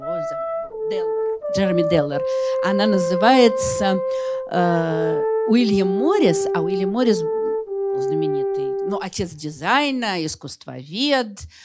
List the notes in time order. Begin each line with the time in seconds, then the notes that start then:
0.00 E5
0.70 A4
1.41 D5
2.11 C5
4.53 A#4
4.87 A4
5.57 G4
6.99 A4
7.66 G4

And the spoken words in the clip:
Деллер. Джереми Деллер. Она называется э, Уильям Моррис, а Уильям Моррис знаменитый, ну, отец дизайна, искусствовед